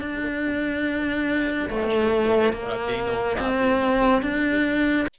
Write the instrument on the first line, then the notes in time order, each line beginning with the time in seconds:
cello
0.00 D4
1.69 A3
2.52 A#3
3.39 C4
4.21 D4